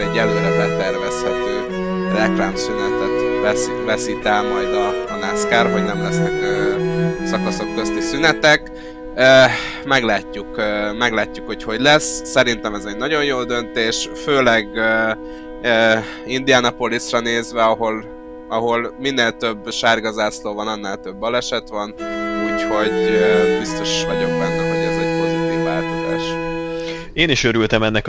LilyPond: <<
  \new Staff \with { instrumentName = "violin" } { \time 4/4 \tempo 4 = 71 e''4 dis''4 cis''4 b'4~ | b'4 dis''4 e''4 fis''4 | gis''2 fis''2~ | fis''1~ |
fis''1~ | fis''1~ | fis''2 e''4 fis''4 | gis''1 | }
  \new Staff \with { instrumentName = "violin" } { \time 4/4 b'2 ais'4 fis'4~ | fis'4 b'2.~ | b'1~ | b'1~ |
b'1~ | b'1~ | b'2. a'4 | b'1 | }
  \new Staff \with { instrumentName = "viola" } { \time 4/4 gis'4 fis'4. e'8 dis'4~ | dis'4 fis'4 gis'4 fis'4~ | fis'8 e'16 dis'16 e'4 dis'2~ | dis'1~ |
dis'1~ | dis'1~ | dis'2 e'4. dis'8~ | dis'8 b8 e'2. | }
  \new Staff \with { instrumentName = "cello" } { \time 4/4 e4 b4 fis4 b,4~ | b,4 b8 ais8 gis8 fis8 e8 dis8 | e8 fis8 gis8 a8 b2~ | b1~ |
b1~ | b1~ | b2 gis4 fis4 | e1 | }
>>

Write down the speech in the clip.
egy előre betervezhető reklámszünetet veszít el majd a, a NASCAR, hogy nem lesznek ö, szakaszok közti szünetek. Meglátjuk, meglátjuk, hogy hogy lesz. Szerintem ez egy nagyon jó döntés, főleg Indianapolisra nézve, ahol, ahol minél több sárga zászló van, annál több baleset van, úgyhogy biztos vagyok benne, hogy ez egy pozitív változás. Én is örültem ennek